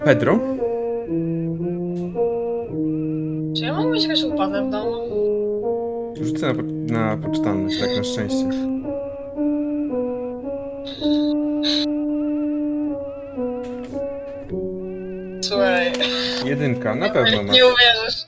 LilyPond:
\new Staff \with { instrumentName = "tuba" } { \time 4/4 \tempo 4 = 112 d'8 c'8 ais4 e4 f4 | ais4 dis2 dis'4 | d'8 c'8 ais8 gis4 ais4 dis8~ | dis4. dis'4 b4 c'8~ |
c'8 cis'4 d'4 b4 cis'8~ | cis'8 d'2.~ d'8 | cis'4 b4 cis'4 fis4~ | fis4 b2. | }